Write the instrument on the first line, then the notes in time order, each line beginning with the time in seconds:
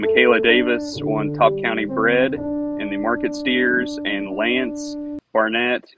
tuba
0.01 A3
0.46 D4
0.95 D3
1.42 G3
1.88 C4
2.37 D4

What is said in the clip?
Michaela Davis won top county bred in the market steers, and Lance Barnett